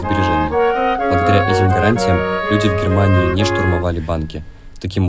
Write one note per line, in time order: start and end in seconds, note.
0.00 0.48 G#3
0.00 0.50 D#4
0.00 0.50 C5
0.00 0.50 G#5
0.49 0.73 A#3
0.49 0.98 A#4
0.49 0.74 C#5
0.49 0.98 F#5
0.74 0.98 C4
0.74 0.97 D#5
0.98 1.21 C#4
0.98 1.45 G#4
0.98 1.69 C#5
0.98 1.42 F5
1.21 1.45 C4
1.42 1.67 A#3
1.42 1.68 F#4
1.42 1.90 F#5
1.67 1.91 G#3
1.67 1.96 G#4
1.67 1.93 C5
1.94 2.42 F#3
1.94 2.42 A#4
1.94 2.89 C#5
1.94 2.16 F5
2.16 3.35 D#5
2.42 3.34 G#3
2.42 3.12 G#4
2.89 3.37 C5
3.12 3.36 F#4
3.34 3.82 C#3
3.34 3.85 F4
3.34 3.85 G#4
3.34 3.83 C#5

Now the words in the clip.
сбережений. Благодаря этим гарантиям люди в Германии не штурмовали банки. Таким